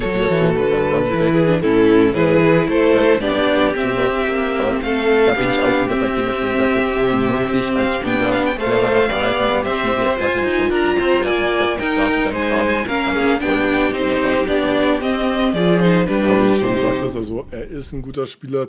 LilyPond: <<
  \new Staff \with { instrumentName = "violin" } { \time 4/4 \tempo 4 = 112 cis''4 b'2 a'4 | b'4 c''4 d''4 e''4~ | e''4 f''2 e''4~ | e''2~ e''8 f''8 g''8 f''16 g''16 |
f''2 e''4 gis''4 | ais''4 gis''4 g''4 gis''4 | f''4 g''4 c''4 d''4 | dis''4 d''8 c''8 b'4 c''4 | }
  \new Staff \with { instrumentName = "violin" } { \time 4/4 a'2~ a'8 gis'8 e'4 | gis'4 a'4 g'2~ | g'4 a'4 g'2~ | g'1 |
c''4 d''4 c''2 | ais'8 c''8 d''4 ais'4 c''4 | ais'8 gis'8 g'2.~ | g'4 gis'4 g'2 | }
  \new Staff \with { instrumentName = "viola" } { \time 4/4 fis'2 e'8. d'16 cis'4 | e'2 d'4 c'4~ | c'2 d'4 c'4~ | c'2. d'4 |
a'4 g'2 f'4~ | f'2 dis'2 | cis'4 d'4 dis'4 d'4 | c'4 f'8 dis'8 d'4 dis'4 | }
  \new Staff \with { instrumentName = "cello" } { \time 4/4 fis8 e8 d4 e4 a,4 | e4 a4 b4 c'4 | ais4 a4 b4 c'4~ | c'4 c4 c'4 b4 |
a4 b4 c'4 f'8 dis'8 | d'8 c'8 ais4 dis'4 gis4 | ais4 b4 c'4 b4 | c'4 f4 g4 c4 | }
>>